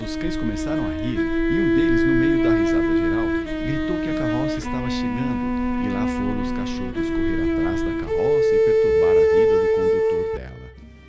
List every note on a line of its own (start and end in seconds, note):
0.00 1.15 D#4
1.15 3.45 E4
3.45 4.60 D#4
4.62 6.93 B3
6.94 8.07 E4
8.07 10.37 A4